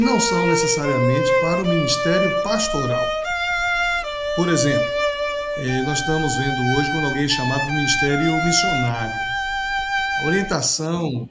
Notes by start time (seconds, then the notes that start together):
0.00 A#4
0.82 C5
1.64 D5
2.45 D#5
3.24 F5
4.03 D5
5.67 G5
7.28 A5
7.68 G5
8.09 F5
8.94 G5